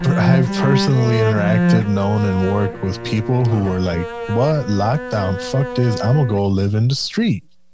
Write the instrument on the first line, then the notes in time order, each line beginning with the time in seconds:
cello
0.00 F3
0.47 G3
0.90 A3
1.36 F3
1.83 A#3
2.73 A#2
3.68 A#3
4.55 B3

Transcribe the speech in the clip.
I've personally interacted, known, and worked with people who were like, "What lockdown? Fuck this! I'm gonna go live in the street."